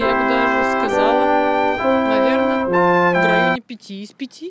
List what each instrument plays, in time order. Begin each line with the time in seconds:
0.00 tuba C4, trombone E4, horn G4, trumpet C5
0.88 tuba B3, trombone D4, trumpet G5
1.77 tuba C4, trombone E4, horn C5
2.66 tuba F3, trumpet A5
2.73 trombone F4
3.13 trombone E4, trumpet G5